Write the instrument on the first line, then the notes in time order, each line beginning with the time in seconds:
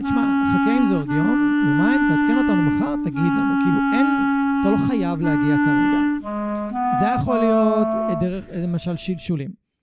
clarinet
0.00 C#4
1.05 D4
3.12 C#4
5.19 D4
6.20 G#3
6.70 B3
7.25 A3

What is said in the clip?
תשמע, חכה עם זה עוד יום, יומיים, תעדכן אותנו מחר, תגיד לנו. כאילו, אין, אתה לא חייב להגיע כרגע. זה יכול להיות דרך, למשל, שלשולים.